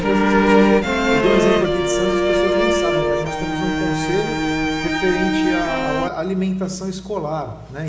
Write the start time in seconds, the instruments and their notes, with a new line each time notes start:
0.00 cello G3, viola D4, violin A#4
0.81 cello A3, viola C4, violin C5 F5
1.22 viola F4, violin D#5
1.61 cello A#3, violin A#4 D5
3.25 cello D#3, viola D#4, violin G5
4.85 cello D#4
5.67 cello C4